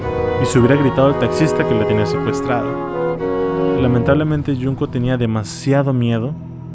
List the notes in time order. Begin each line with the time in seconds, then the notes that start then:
0.00 D#3 B3 F#4 B4
0.52 C#3 C#4 A#4
1.05 B2 D#4 G#4
2.12 C#3 C#4
2.65 F4
2.91 B3
3.17 F#2 A#3 C#4 F#4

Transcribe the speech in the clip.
y se hubiera gritado al taxista que la tenía secuestrada. Lamentablemente Junko tenía demasiado miedo